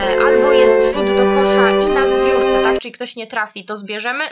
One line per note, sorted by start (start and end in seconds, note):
0.00 0.93 A3
0.00 0.95 F#4
0.00 0.91 A4
0.00 0.92 C5
0.91 1.87 G3
0.91 2.79 G4
0.91 1.85 B4
0.91 1.85 D5
1.85 2.79 C4
1.85 2.79 C5
1.85 2.79 D#5